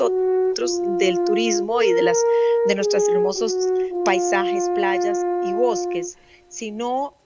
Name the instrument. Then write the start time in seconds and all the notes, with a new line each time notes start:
horn
0.00 F#4
0.59 F4
1.69 A#4
2.77 G#4
3.34 F#4
3.89 F4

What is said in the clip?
otros del turismo y de, las, de nuestros hermosos paisajes, playas y bosques, sino